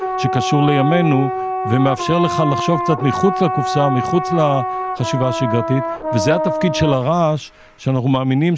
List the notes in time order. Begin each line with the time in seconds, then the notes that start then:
0.00 F#4
1.98 F4
2.99 F#4
4.99 E4
5.99 D#4